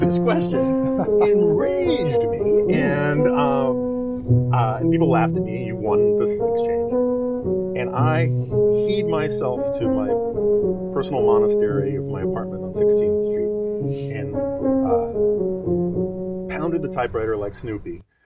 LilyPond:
\new Staff \with { instrumentName = "tuba" } { \time 4/4 \tempo 4 = 113 f4 c'4 gis4 cis'8 b8 | ais8 gis8 fis4 b2 | b,4 e4 fis4 gis4 | ais4 b4 fis4 b,4 |
gis2 cis'8 c'8 ais8 gis8 | fis4 gis4 cis4 fis4 | gis2 cis4 cis'8 c'8 | ais8 gis8 fis8 f8 fis2 | }